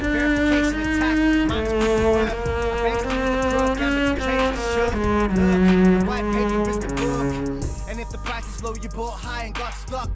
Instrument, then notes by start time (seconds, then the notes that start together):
cello
0.00 D4
0.72 D#4
1.52 A3
2.28 A#3
3.03 C4
3.77 C#4
4.19 C4
4.54 A#3
4.93 G#3
5.29 F#3
6.05 G#3
6.85 C#3